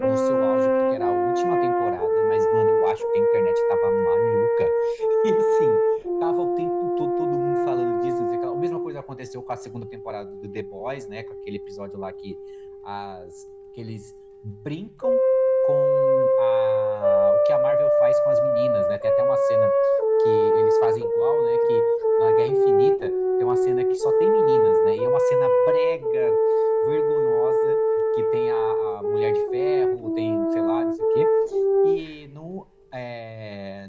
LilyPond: \new Staff \with { instrumentName = "horn" } { \time 4/4 \tempo 4 = 60 c'4 f'4 a'4 ais'4~ | ais'4 a'4 f'2~ | f'4 g'2.~ | g'2. c''4~ |
c''4 d''2 cis''4 | a'4 ais'4 a'8 g'8 fis'4 | a'4 b'4 a'2~ | a'4 gis'8 fis'8 e'4 a'8 g'8 | }